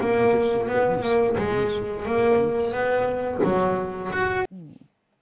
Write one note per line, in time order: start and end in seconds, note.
0.00 0.68 A#3
0.68 1.02 B3
1.02 1.36 A#3
1.37 2.05 G#3
2.05 2.72 A#3
2.72 3.41 B3
3.43 4.11 F#3
4.12 4.45 F#4